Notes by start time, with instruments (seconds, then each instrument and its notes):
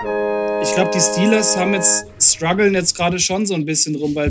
0.00 tuba G#3, trombone D#4, horn C5, trumpet G#5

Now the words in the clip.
ich glaube, die Steelers haben jetzt, strugglen jetzt gerade schon so ein bisschen rum, weil